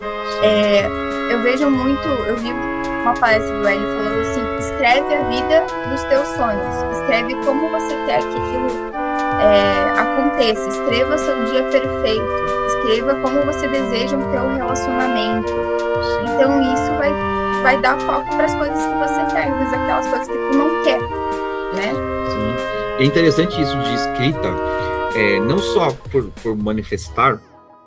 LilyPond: <<
  \new Staff \with { instrumentName = "flute" } { \time 4/4 \tempo 4 = 74 dis''4 e''4 dis''4 cis''4 | e''2 fis''4 gis''4~ | gis''4 a''2 g''4 | f''4 e''2 d''4 |
e''2 f''4 d''4 | f''4 ais''4 a''4 g''4 | a''4 ais''2 dis''4~ | dis''4 f''4 dis''4 cis''4 | }
  \new Staff \with { instrumentName = "oboe" } { \time 4/4 c''4 cis''4 c''4 gis'4 | cis''2 b'2~ | b'8 d''8 c''2 d''4~ | d''4 c''2 d''4 |
c''4. ais'8 c''4 ais'4~ | ais'8 c''8 d''4 dis''8 f''8 ais'4 | c''4 d''4 ais'4 c''4~ | c''4 cis''4 ais'2 | }
  \new Staff \with { instrumentName = "clarinet" } { \time 4/4 gis'2. e'4 | gis'4 a'4 fis'4 e'4 | b8 e'4. f'4 d'4~ | d'4 g'2.~ |
g'2 f'2 | d'4 g'4. f'8 dis'4~ | dis'4 f'4 g'2 | gis'2 fis'4 f'4 | }
  \new Staff \with { instrumentName = "bassoon" } { \time 4/4 gis4 cis'4 gis4 cis4 | cis'2 dis'4 e'4 | e4 a2 b4~ | b4 c'2 b4 |
c'4 g4 a4 ais4~ | ais8 a8 g4 c'8 d'8 dis'8 d'8 | c'4 ais4 dis'4 c'4 | gis4 cis'4 dis'4 ais4 | }
>>